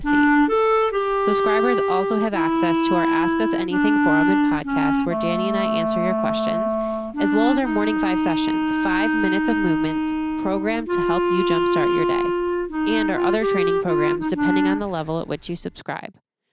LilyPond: \new Staff \with { instrumentName = "clarinet" } { \time 4/4 \tempo 4 = 130 d'4 a'4 g'2~ | g'4 e'2. | d'2 cis'4 a4~ | a2.~ a8 d'8~ |
d'8 dis'2.~ dis'8~ | dis'2.~ dis'8 f'8~ | f'2.~ f'8 dis'8~ | dis'8 f'8 g'4 f'8. dis'16 d'4 | }